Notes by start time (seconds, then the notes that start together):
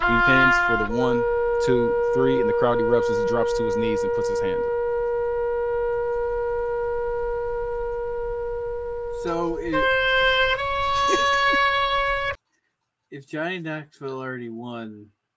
0.00 F4
0.88 A#4
9.72 C5
10.56 C#5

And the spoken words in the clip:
He pins for the one, two, three, and the crowd erupts as he drops to his knees and puts his hands up. So it, if Johnny Knoxville already won,